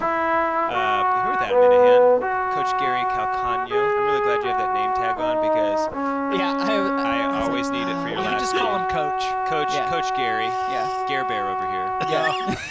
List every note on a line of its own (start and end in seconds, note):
0.00 0.72 E4
0.73 1.47 F#4
1.48 2.21 B3
2.21 3.69 F#4
3.70 4.44 G#4
4.44 5.17 F#4
5.17 5.91 D#4
5.92 8.14 C#4
8.16 12.58 F#4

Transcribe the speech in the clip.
Uh, here with Adam Minihan, Coach Gary Calcagno. I'm really glad you have that name tag on because yeah. I, I, was always like, need it for your You last just call name. him Coach. Coach Yeah. Coach Gary. Yeah. Gare Bear over here. Yeah.